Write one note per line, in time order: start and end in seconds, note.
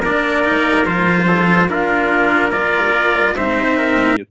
0.00 0.85 A#3
0.00 0.44 D4
0.00 1.25 A#4
0.00 0.86 D5
0.44 0.85 D#4
0.85 1.69 F3
0.85 1.69 F4
0.85 1.69 C5
1.26 1.68 A4
1.69 3.35 A#3
1.69 2.52 D4
1.69 2.49 F4
1.69 2.52 A#4
2.49 3.35 F4
2.49 3.33 A#4
2.49 3.35 D5
3.35 4.17 C4
3.35 4.17 D#4
3.35 3.77 C5
3.35 4.17 E5
3.77 4.17 A#4